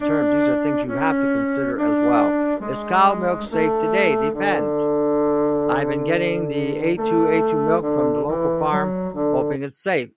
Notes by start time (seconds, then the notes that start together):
0.00 D4
0.87 C#4
1.77 D4
2.59 G#3
3.51 A3
4.33 D3
6.96 A3
7.80 D3
8.28 E3
8.70 F#3
9.13 D3